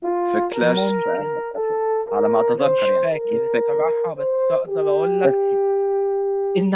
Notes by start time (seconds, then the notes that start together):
0.02 F4
0.52 A#4
1.55 A4
2.07 A#4
2.58 C5
3.11 A#4
4.16 C5
4.66 G4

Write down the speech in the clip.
في Clash ممكن. على ما أتذكر مش يعني فاكر. الصراحة بس أقدر أقول لك بس إن